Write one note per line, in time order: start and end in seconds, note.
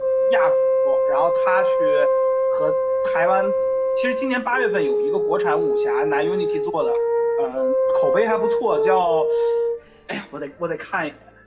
0.00 4.50 C5
4.52 6.77 G#4
6.77 7.52 A#4
7.53 8.27 C5
8.27 8.65 A#4
8.66 9.03 A4
9.06 9.81 A#4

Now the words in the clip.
亚古，然后他去和台湾，其实今年八月份有一个国产武侠拿 Unity 做的，嗯，口碑还不错，叫，哎呀，我得我得看一眼，